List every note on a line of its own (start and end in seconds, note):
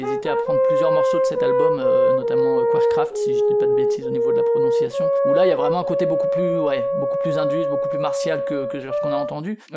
0.01 0.23 G#4
0.24 0.45 A#4
0.45 1.33 C5
1.33 1.78 B4
1.79 2.21 C5
2.21 3.10 A#4
3.10 3.99 G#4
4.01 4.90 A#4
4.91 5.55 C#5
5.55 5.77 B4
5.79 8.88 C#5
8.88 9.32 D5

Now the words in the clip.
hésité à prendre plusieurs morceaux de cet album, notamment Queercraft, si je dis pas de bêtises au niveau de la prononciation, où là il y a vraiment un côté beaucoup plus, ouais, beaucoup plus indus, beaucoup plus martial que, que ce qu'on a entendu,